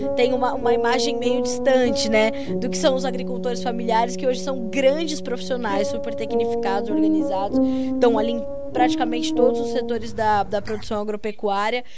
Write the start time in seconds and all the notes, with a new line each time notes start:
0.00 C#4
0.62 A#3
1.23 B3
1.85 C#4
2.47 F#3
5.69 C#4
6.29 A#3
6.90 D#4
7.18 C#4
7.52 C4
8.12 C#4
8.76 D#4
9.35 A#3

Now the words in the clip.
tem uma, uma imagem meio distante, né? Do que são os agricultores familiares, que hoje são grandes profissionais, super tecnificados, organizados, estão ali praticamente todos os setores da, da produção agropecuária.